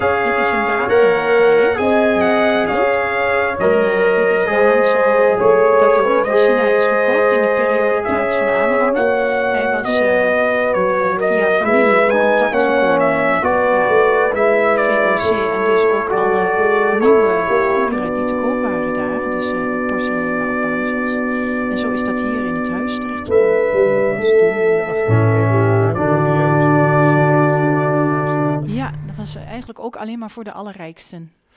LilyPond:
<<
  \new Staff \with { instrumentName = "trumpet" } { \time 4/4 \tempo 4 = 67 f''4 fis''4 gis''8 fis''8 f''4 | dis''2 cis''4 dis''4~ | dis''4 e''4 fis''4 dis''4 | cis''8 dis''8 e''8 gis''8 fis''8 e''8 d''4 |
e''8 d''8 cis''4 d''4 cis''4 | d''1~ | d''2 e''2~ | e''4 d''2. | }
  \new Staff \with { instrumentName = "horn" } { \time 4/4 cis''2 dis''4 cis''4~ | cis''4 c''4 cis''8. b'16 c''4~ | c''4 cis''2 b'4~ | b'8 ais'8 b'4 cis''4 b'4~ |
b'4 a'2~ a'8 g'8 | fis'1~ | fis'2 b'4 a'4~ | a'8 g'8 fis'2. | }
  \new Staff \with { instrumentName = "trombone" } { \time 4/4 gis'4 ais'4 gis'2 | ais'4 gis'4.~ gis'16 cis'16 gis'4~ | gis'2 fis'2~ | fis'4 e'8 dis'8 cis'4 fis'4 |
e'2 fis'4 e'4 | d'1~ | d'1 | cis'4 d'2. | }
  \new Staff \with { instrumentName = "tuba" } { \time 4/4 cis'4 ais4 c'4 cis'4 | fis4 gis4 a4 gis4~ | gis4 cis'4 ais4 b4 | fis4 gis4 ais4 b8 a8 |
gis4 a4 fis8 gis8 a8 ais8 | b1~ | b2 a8 g8 a4 | a,4 d2. | }
>>